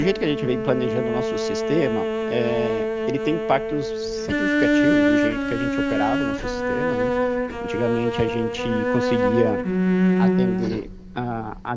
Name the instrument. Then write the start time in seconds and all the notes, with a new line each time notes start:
cello
0.00 A3
4.29 D4
5.31 C#4
6.42 B3
7.50 A#3
8.57 B3
9.64 F#3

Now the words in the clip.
jeito que a gente vem planejando o nosso sistema, é, ele tem impactos significativos do jeito que a gente operava o nosso sistema. Né? Antigamente a gente conseguia atender a, a,